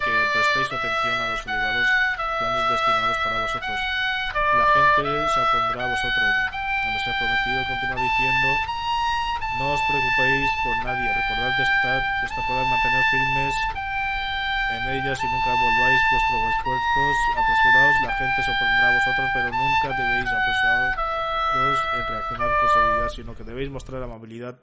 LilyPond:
\new Staff \with { instrumentName = "oboe" } { \time 4/4 \tempo 4 = 83 d''4 e''4 fis''4 e''4~ | e''4 fis''4 d''4 e''4 | fis''4 g''2 a''4 | ais''4 a''2 g''4~ |
g''4 a''2 g''4~ | g''4 a''2 ais''4 | a''4 g''2 a''8 g''8 | fis''4 e''2 d''4 | }